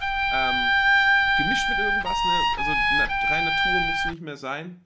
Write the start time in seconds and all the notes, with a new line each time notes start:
0.00 G5
2.05 A#5
2.57 G#5
3.08 G5